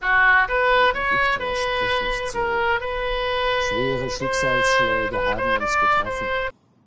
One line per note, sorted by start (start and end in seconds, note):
0.01 0.48 F#4
0.48 0.94 B4
0.94 1.39 C#5
1.39 2.32 B4
2.33 2.80 A#4
2.80 4.19 B4
4.20 5.12 C5
5.12 5.35 B4
5.37 5.59 C5
5.59 6.04 D5
6.04 6.51 C5